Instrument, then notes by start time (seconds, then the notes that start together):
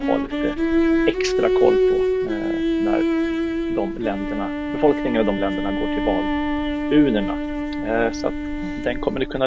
viola
0.00 C#4
0.30 D4
0.57 E4
1.13 F#4
2.28 E4
4.02 D4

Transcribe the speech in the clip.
ha lite extra koll på eh, när de länderna, befolkningen i de länderna går till valurnorna. Eh, så den kommer ni kunna